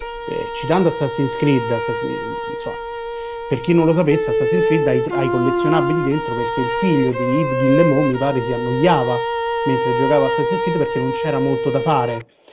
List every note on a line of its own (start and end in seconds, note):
0.00 4.06 A#4
4.09 5.09 A4
5.09 6.10 F4
6.10 7.12 A#4
7.12 8.13 C5
8.13 12.20 A#4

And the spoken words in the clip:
Eh, citando Assassin's Creed, Assassin, insomma, per chi non lo sapesse, Assassin's Creed ha i, ha i, collezionabili dentro perché il figlio di Yves Guillemot mi pare si annoiava mentre giocava Assassin's Creed perché non c'era molto da fare.